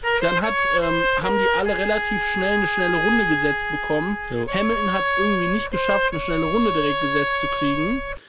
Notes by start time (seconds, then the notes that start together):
0.03 A#4
0.20 C5
0.42 C#5
0.81 C5
1.22 A#4
1.64 G#4
4.46 C#5
5.72 C5
6.11 C#5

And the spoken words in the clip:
dann hat, ähm, haben die alle relativ schnell eine schnelle Runde gesetzt bekommen. Jo. Hamilton hat es irgendwie nicht geschafft, eine schnelle Runde direkt gesetzt zu kriegen